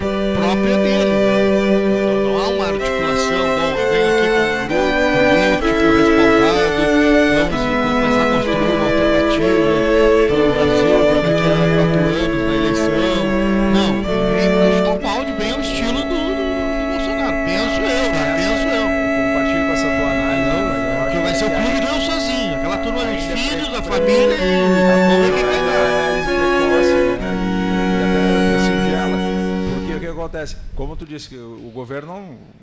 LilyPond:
<<
  \new Staff \with { instrumentName = "violin" } { \time 4/4 \tempo 4 = 64 d''2. e''4 | fis''4 g''4 e''4 fis''4 | e''4 d''4 cis''4 d''4~ | d''4 cis''2 d''4 |
e''1~ | e''1~ | e''2 a''4 gis''4~ | gis''4 fis''2. | }
  \new Staff \with { instrumentName = "violin" } { \time 4/4 b'2. c''4~ | c''4 b'4 a'2 | b'2 a'2 | gis'4 a'2.~ |
a'1~ | a'1~ | a'4. b'8 cis''4 d''4 | cis''8 b'8 ais'2. | }
  \new Staff \with { instrumentName = "viola" } { \time 4/4 g'1 | a'4 d'4 e'4 d'4 | b4 e'2 d'4 | e'2. a4 |
cis'1~ | cis'1~ | cis'2 fis'2 | f'4 cis'2. | }
  \new Staff \with { instrumentName = "cello" } { \time 4/4 g2. c'4 | a4 b4 cis'4 d'4 | gis2 a4 b4 | e4 a4 g4 fis4 |
a1~ | a1~ | a4. gis8 fis4 b4 | cis'4 fis2. | }
>>